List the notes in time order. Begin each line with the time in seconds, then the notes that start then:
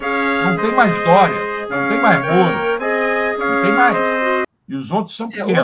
0.00 C#4 G#4 C#5 F5
0.55 G#3 C5 D#5
1.68 C#4 C#5 F5
2.22 C4 A#4 G5
2.53 A#3
2.77 C4 G#4 D#5 G#5
3.37 C#4 C#5 F5
3.92 C4 C5 D#5
4.21 F#4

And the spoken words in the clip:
não tem mais Dória, não tem mais Moro, não tem mais. E os outros são é, pequenos.